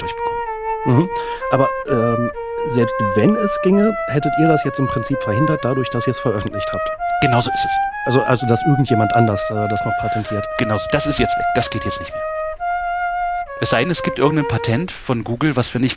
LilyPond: \new Staff \with { instrumentName = "flute" } { \time 4/4 \tempo 4 = 129 ais'4 a'4 ais'4 c''4 | d''4 ais'4 c''4 d''4 | e''4 f''4 cis''4 c''4 | cis''2 dis''4 f''4 |
g''4 gis''4 fis''4 f''4 | dis''8 f''4. dis''2 | f''4 cis''4 dis''4 f''4~ | f''4 cis''4 c''8 ais'4. | }